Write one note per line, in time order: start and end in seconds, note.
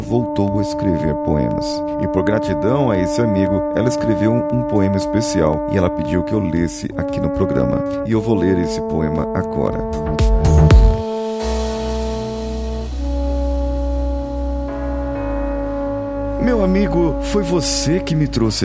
0.00 6.89 D4
6.89 8.09 C#4
8.09 12.89 A3
12.90 18.59 C#4